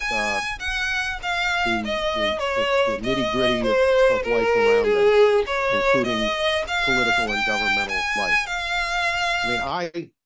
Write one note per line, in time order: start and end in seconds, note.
0.00 0.58 G#5
0.59 1.20 F#5
1.22 1.83 F5
1.84 2.38 D#5
2.38 2.99 C#5
3.03 3.62 D#5
3.62 4.23 C5
4.23 4.83 A#4
4.83 5.44 G#4
5.46 6.03 C#5
6.03 6.64 D#5
6.67 7.27 F5
7.27 7.87 G5
7.88 8.46 G#5
8.46 9.67 F5